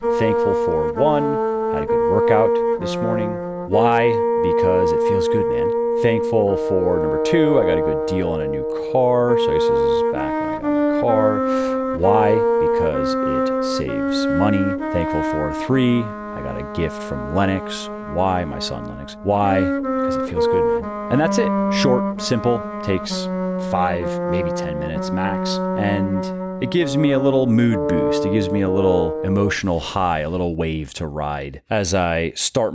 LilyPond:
\new Staff \with { instrumentName = "bassoon" } { \time 4/4 \tempo 4 = 65 ais4 a4 ais4 f4 | ais2. dis4~ | dis2 ais4 dis'8 d'8 | c'4 ais4 c'4 cis'4 |
dis'4 gis2.~ | gis4 cis'8 c'8 ais8 gis8 g4 | gis4 fis4 f4 fis4~ | fis4 cis4 d4 dis4 | }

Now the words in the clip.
Thankful for one, had a good workout this morning. Why? Because it feels good, man. Thankful for number two, I got a good deal on a new car. So I guess this is back when I got my car. Why? Because it saves money. Thankful for three, I got a gift from Lennox. Why? My son Lennox. Why? Because it feels good, man. And that's it. Short, simple, takes five, maybe 10 minutes max. And it gives me a little mood boost. It gives me a little emotional high, a little wave to ride as I start